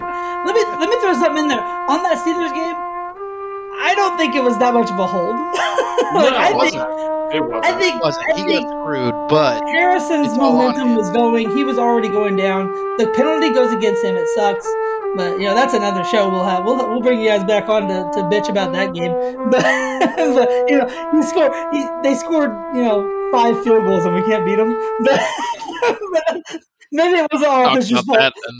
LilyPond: \new Staff \with { instrumentName = "trombone" } { \time 4/4 \tempo 4 = 76 f'1 | g'4 f'2. | d'8 dis'4 e'4 d'4.~ | d'2~ d'8 g'4.~ |
g'8 a'4 ais'4 a'8 g'8 f'8~ | f'4. e'4 d'4 c'8 | b8 c'4 b4 e'4.~ | e'4 g'4 a'2 | }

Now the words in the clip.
Let me let me throw something in there on that Steelers game. I don't think it was that much of a hold. like, No, I It think wasn't. It wasn't. I think He wasn't. I He got think screwed, but Harrison's It's all on momentum was going. He was already going down. The penalty goes against him. It sucks. But you know that's another show we'll have. We'll we'll bring you guys back on to, to bitch about that game. But but you know he scored. He, they scored you know five field goals and we can't beat them. But, maybe it was our talk offensive about fault.